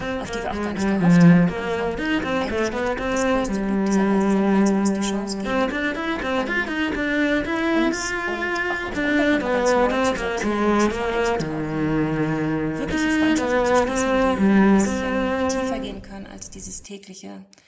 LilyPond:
\new Staff \with { instrumentName = "cello" } { \time 4/4 \tempo 4 = 121 c'8 ais8 gis8 g8 f4 ais4 | dis'8 c'8 a8 b8 c'4 g4~ | g2. c'8 d'8 | e'8 c'8 f'8 dis'8 d'4 e'4 |
f'2 d'4 b4 | c'8 ais8 gis4 ais4 dis4~ | dis2 dis'4 b4 | c'4 g4 c'2 | }